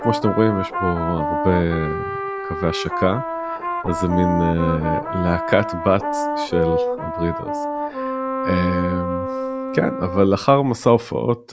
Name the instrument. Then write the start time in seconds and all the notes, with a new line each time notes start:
trombone
0.00 D4
0.22 E4
0.73 F4
0.96 E4
1.17 D4
1.70 G4
2.89 F4
3.12 E4
3.60 F4
3.86 E4
4.08 D4
4.56 C4
4.80 D4
5.04 E4
6.01 D4
6.49 B3
6.97 E4
7.44 D4
7.92 C4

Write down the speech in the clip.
כמו שאתם רואים, יש בו הרבה קווי השקה, אז זה מין uh, להקת בת של הברידרס. כן, אבל לאחר מסע הופעות